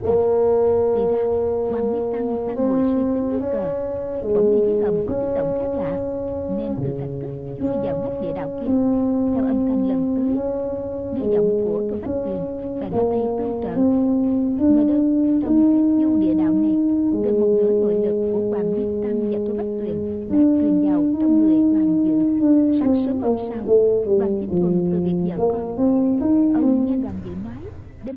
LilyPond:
\new Staff \with { instrumentName = "tuba" } { \time 4/4 \tempo 4 = 71 ais2. c'4 | cis'4 gis4 cis'2 | cis4 cis'4~ cis'16 c'4.~ c'16~ | c'16 cis'4 gis4 cis'4 ais8.~ |
ais16 c'4 d'4 dis'4.~ dis'16~ | dis'16 gis2.~ gis8. | d'4 dis'4. d'8 c'8 ais8 | a8 g8 f4 ais8 c'8 dis'8 c'8 | }